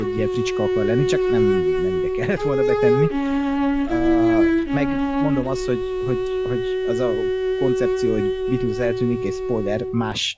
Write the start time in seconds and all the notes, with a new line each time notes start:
0.00 F#4
2.36 G#4
3.10 C#4
3.89 E4
4.66 C#4
5.45 F#4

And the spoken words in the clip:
egy ilyen fricska akar lenni, csak nem, nem ide kellett volna betenni. Uh, meg mondom azt, hogy, hogy, hogy az a koncepció, hogy Beatles eltűnik, és spoiler, más